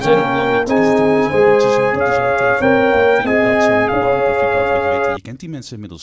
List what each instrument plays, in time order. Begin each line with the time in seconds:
0.00 tuba A#3, trombone C#4, horn A#4, trumpet G5
0.66 tuba C4, trombone D#4, horn G#4, trumpet G#5
1.29 tuba G#3, trombone G#4, horn C5
1.92 tuba C#4, horn C#5
1.99 trumpet F5
2.60 tuba C4, trombone A#4, trumpet G5
2.91 tuba A#3
3.23 tuba C4, trombone G#4, horn D#5, trumpet G#5
3.87 tuba C#4, horn C#5, trumpet F5